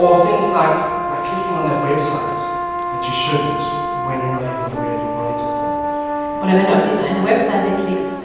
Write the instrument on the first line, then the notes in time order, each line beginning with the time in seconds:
trombone
0.00 F4
4.41 E4
4.72 D4
7.06 C#4